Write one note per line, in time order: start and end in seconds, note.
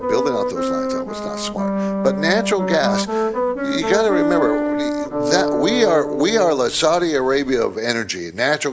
0.00 0.51 B3
0.54 1.05 C4
1.05 1.55 G#3
1.55 2.56 G3
2.56 2.81 F#3
2.81 3.06 G3
3.06 3.31 A3
3.33 3.55 B3
3.55 3.80 C#4
3.81 4.06 A3
4.07 5.09 D4
5.10 6.62 D3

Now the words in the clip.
building out those lines, that was not smart. But natural gas, you got to remember that we are we are the Saudi Arabia of energy, natural